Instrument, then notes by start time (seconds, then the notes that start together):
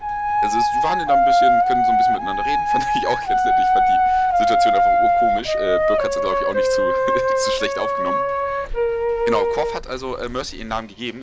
flute
0.00 G#5
1.07 F5
1.62 F#5
2.16 G#5
3.25 F#5
4.31 F5
5.44 D#5
5.98 C#5
6.53 C5
7.58 C#5
8.73 A#4